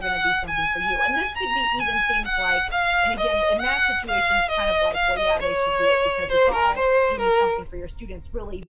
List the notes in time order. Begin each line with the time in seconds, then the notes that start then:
0.00 F#5
0.47 G#5
1.35 A#5
1.79 G#5
2.24 F#5
2.71 F5
3.17 D#5
3.58 F#5
4.07 F5
4.48 D#5
4.93 F5
5.16 D#5
5.40 C#5
6.28 C5
6.52 A#4
6.75 C5
7.17 A#4